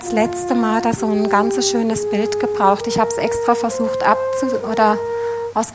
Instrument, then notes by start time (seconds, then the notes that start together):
horn
0.03 F4
0.96 G4
1.86 G#4
2.77 A#4
3.69 C5
4.59 A#4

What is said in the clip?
das letzte Mal da so ein ganz schönes Bild gebraucht. Ich habe es extra versucht abzu oder aus